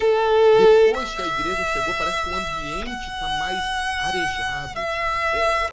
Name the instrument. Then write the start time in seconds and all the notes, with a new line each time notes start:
violin
0.00 A4
0.94 E5
2.86 F#5
4.75 E5